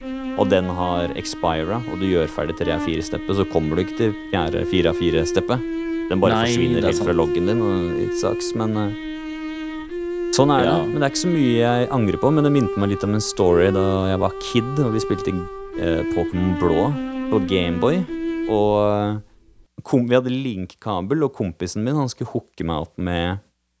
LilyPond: \new Staff \with { instrumentName = "viola" } { \time 4/4 \tempo 4 = 103 c'4 cis'4 dis'2~ | dis'8 d'8 dis'2~ dis'8 f'8~ | f'4. e'4 f'4.~ | f'2. dis'4~ |
dis'4 f'2 dis'4 | g'2. fis'4 | g'2. e'4 | d'4 c'4 b4 e'4 | }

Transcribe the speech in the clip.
og den har expira, og du gjør ferdig tre av fire-steppet, så kommer du ikke til fjerde, fire av fire-steppet. Den bare Nei, forsvinner er helt fra loggen din, og it sucks, men uh, Sånn er det. Men det er ikke så mye jeg angrer på, men det minte meg litt om en story da jeg var kid, og vi spilte uh, Pokémon Blå på Gameboy, og eh, kom, vi hadde link-kabel, og kompisen min han skulle hooke meg opp med